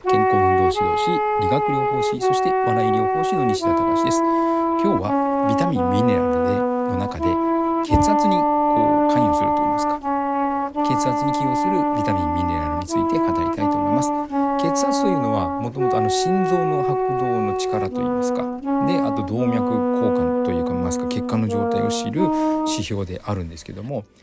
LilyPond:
\new Staff \with { instrumentName = "saxophone" } { \time 4/4 \tempo 4 = 84 fis'4 gis'2 fis'4~ | fis'4 e'2 cis'4 | b2 e'4 d'4~ | d'2 cis'4 d'4~ |
d'2 e'4 d'4 | cis'2 fis'2~ | fis'4 b4 cis'4 b4~ | b2 ais4 dis'4 | }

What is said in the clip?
健康運動指導士、理学療法士、そして笑い療法士の西田隆です。今日はビタミンミネラルでの中で血圧にこう関与すると言いますか。血圧に寄与するビタミンミネラルについて語りたいと思います。血圧というのはもともとあの心臓の拍動の力といいますかであと動脈交換というかますか血管の状態を知る指標であるんですけども